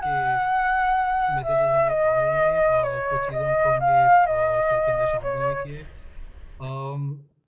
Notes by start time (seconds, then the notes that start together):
0.00 F#5
1.42 E5
1.89 D#5
2.83 C#5
3.32 D#5
3.79 F5
4.26 D#5
5.21 C#5